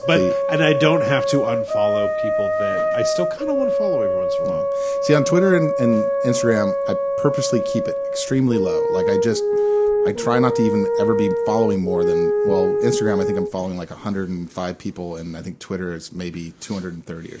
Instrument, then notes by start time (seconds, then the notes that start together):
horn
0.00 C#5
1.68 D#5
3.37 C#5
8.48 A#4
9.30 G#4
10.15 A#4
11.83 G#4